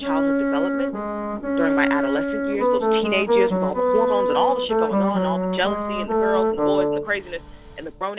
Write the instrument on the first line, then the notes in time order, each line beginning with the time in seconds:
bassoon
0.00 C#4
0.92 G#3
1.41 C#4
2.58 B3
2.80 A3
3.02 G#3
3.26 A#3
3.49 F#3
3.73 B3
4.68 A3
4.90 G3
5.13 F#3
5.63 G#3
6.07 A3
6.56 D3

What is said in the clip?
childhood development during my adolescent years, those teenage years with all the hormones and all the shit going on, all the jealousy and the girls and the boys and the craziness and the grown